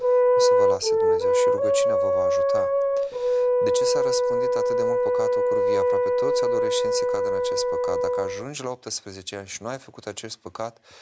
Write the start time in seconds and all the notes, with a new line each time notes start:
0.00 B4
0.82 A4
1.20 B4
1.57 C#5
3.12 B4